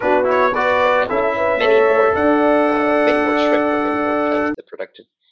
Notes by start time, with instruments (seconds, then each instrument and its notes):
0.00 tuba B3, trombone D4, horn F#4, trumpet B4
0.24 trombone E4, trumpet C#5
0.51 trombone F#4, horn B4, trumpet D5
1.08 tuba C#4, trombone E4, horn A4, trumpet E5
1.36 horn B4
1.59 tuba A3, trombone A4, horn C#5
2.14 tuba D4, horn D5, trumpet F#5